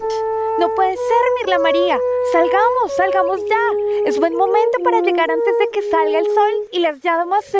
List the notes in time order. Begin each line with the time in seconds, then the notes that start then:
0.00 A4
0.94 B4
1.44 C#5
1.90 B4
2.86 C#5
3.33 G#4
4.29 A#4
4.76 F4
5.24 A#4
5.70 G#4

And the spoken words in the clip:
No puede ser, Mirla María. Salgamos, salgamos ya. Es buen momento para llegar antes de que salga el sol y las llamas se